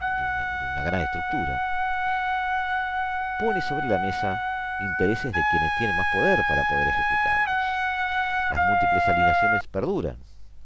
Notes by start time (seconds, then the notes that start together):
0.00 F#5
5.32 G#5
7.47 F#5
8.55 F5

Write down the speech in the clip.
de una gran estructura, pone sobre la mesa intereses de quienes tienen más poder para poder ejecutarlos. Las múltiples alineaciones perduran.